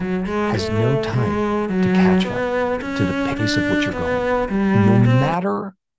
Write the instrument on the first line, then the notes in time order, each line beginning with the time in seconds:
cello
0.00 F#3
0.25 G#3
0.57 A3
1.14 G#3
1.69 F#3
2.24 B3
2.81 C#4
3.37 D4
3.92 B3
4.49 G3
5.05 C4